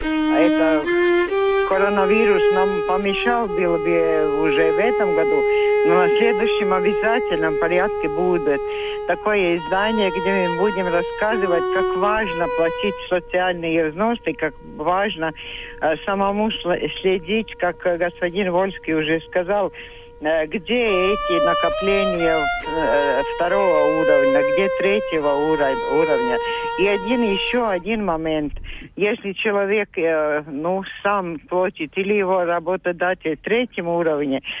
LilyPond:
\new Staff \with { instrumentName = "violin" } { \time 4/4 \tempo 4 = 69 dis'4 f'8 g'8 gis'4. g'8 | gis'1~ | gis'2. ais'4~ | ais'4 fis'4 b'4 ais'4~ |
ais'1~ | ais'1 | d''4 dis''8 f''8 ais'4 c''4~ | c''4 ais'2. | }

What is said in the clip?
это коронавирус нам помешал, было бы уже в этом году, но на следующем обязательном порядке будет. Такое издание, где мы будем рассказывать, как важно платить социальные взносы, как важно э, самому следить, как господин Вольский уже сказал, Э, где эти накопления э, второго уровня, где третьего уровня. И один еще один момент. Если человек э, ну, сам платит или его работодатель третьем уровне,